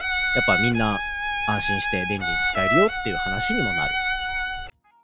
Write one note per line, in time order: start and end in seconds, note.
0.00 0.72 F#5
0.74 2.19 G#5
2.20 2.55 F#5
2.55 2.88 E5
2.88 4.69 F#5